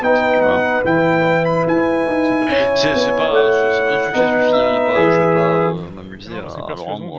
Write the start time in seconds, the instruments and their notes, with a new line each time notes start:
0.00 tuba B3, trombone D#4, horn B4, trumpet G5
0.41 trumpet F#5
0.84 tuba E3, trombone E4, trumpet G5
1.45 trumpet B5
1.67 tuba E4, trumpet G#5
2.06 tuba D#4
2.48 tuba C#4, horn C#5
2.93 tuba B3
3.29 tuba A3, trumpet F#5
4.13 tuba B3, trombone D#4, horn B4
4.51 trumpet E5
4.94 tuba E3, trombone G#4